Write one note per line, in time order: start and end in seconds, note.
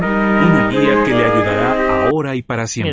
0.00 0.71 G3
0.00 2.11 D#4
0.00 0.71 A#4
0.00 0.71 D#5
0.71 1.06 G#3
0.71 1.78 G#4
0.71 1.07 C5
1.06 1.42 A#3
1.06 1.43 D5
1.43 2.11 C4
1.43 2.11 D#5
1.78 2.11 G4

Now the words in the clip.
Una guía que le ayudará ahora y para siempre.